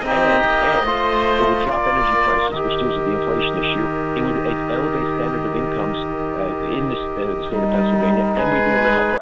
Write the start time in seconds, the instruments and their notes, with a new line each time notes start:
0.00 cello C4, trombone D#4, oboe G4 D#5
0.44 cello A#3
0.83 cello A3, trombone F4, oboe C5
1.68 cello A#3, oboe A#4 D5
2.50 cello D#3, trombone G4, oboe D#5
7.52 cello G3, trombone D#4
8.36 cello G#3, oboe G#4 B4